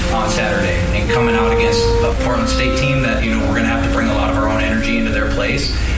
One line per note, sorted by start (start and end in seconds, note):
0.00 1.06 F3
1.06 2.13 A#3
2.15 3.22 C4
3.22 5.62 C#4